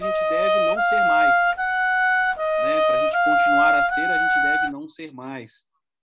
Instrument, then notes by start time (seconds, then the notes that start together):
clarinet
0.00 D#5
0.75 F5
1.56 F#5
2.36 D#5
3.12 F5
3.90 F#5